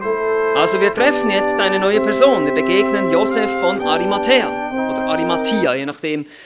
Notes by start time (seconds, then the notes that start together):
0.00 A3 E4 A4 C5
0.95 B3 D4 G4 D5
1.90 C4 E5
3.30 F5
3.79 B3 D4 G5
4.70 C4 C5
4.76 D#4
5.18 A#4